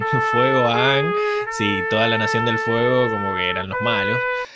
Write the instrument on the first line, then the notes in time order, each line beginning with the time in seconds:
trumpet
0.00 A4
0.74 G#4
1.45 A4
3.71 B4